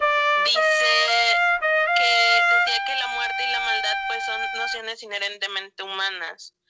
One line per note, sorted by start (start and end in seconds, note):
0.00 0.52 D5
0.54 1.07 D#5
1.07 1.60 F5
1.61 1.87 D#5
1.87 2.66 F5
2.66 4.78 G5